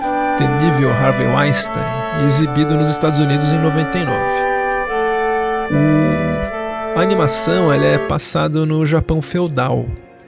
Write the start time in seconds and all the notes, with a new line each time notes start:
0.00 B3 D4 D5 G5
0.38 A3 F#5
0.81 G3 B4 E5
1.62 A3 A4 C#5
2.43 D3 D5 F#5
3.22 C#4
4.05 B3 G4 G5
4.85 A3 A4 F#5
5.69 G3 B4 E5
6.50 A3 A4
7.35 C#5
7.73 G4